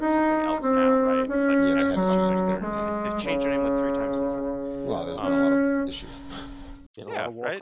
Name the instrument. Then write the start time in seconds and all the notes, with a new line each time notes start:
bassoon
0.00 D#4
0.61 C4
1.28 C#4
1.94 F#3
2.60 G#3
3.23 C#3
5.21 C#4